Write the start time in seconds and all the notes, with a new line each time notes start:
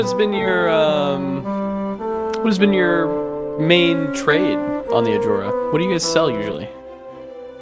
0.00 B3
0.31 A3
0.86 F#3
1.42 G3
1.97 A3
2.57 D3
3.72 C#4
4.25 D4
4.86 A#3
5.42 B3
6.00 E3